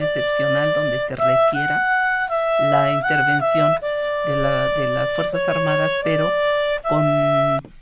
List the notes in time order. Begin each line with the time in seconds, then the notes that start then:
0.00 D5
1.17 E5
1.53 F#5
2.28 E5
3.02 F#5
3.40 E5
3.81 D5
5.32 C#5
6.03 D5
6.84 E5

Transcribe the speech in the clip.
excepcional donde se requiera la intervención de, la, de las Fuerzas Armadas, pero con